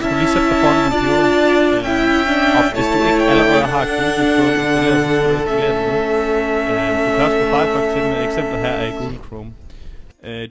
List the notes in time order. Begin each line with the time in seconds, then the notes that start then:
0.00 C#4 E4 E5 A5
0.90 D4 F4 D5
1.80 C#4 E4 E5 G5
2.26 D4
2.72 A3 E4 C#5 A5
3.19 G5
3.63 D4 A4 F#5
4.57 D3
5.45 A3 C#4 E5